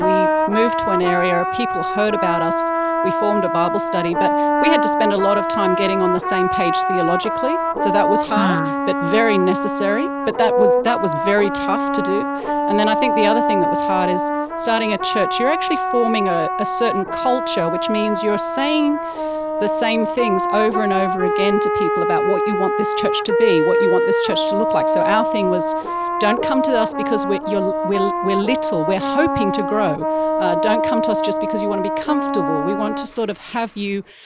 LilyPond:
\new Staff \with { instrumentName = "trombone" } { \time 4/4 \tempo 4 = 58 dis'8 e'8 fis'4 e'2 | d'4 e'4 fis'4 e'8 d'8 | cis'2 b8 e'8 cis'4 | d'2 e'8 fis'4.~ |
fis'8 e'2 dis'4 f'8 | fis'8 gis'2 ais'4 dis'8~ | dis'4 f'8 dis'8 cis'8 dis'8 f'8 dis'8 | cis'4 dis'2 cis'4 | }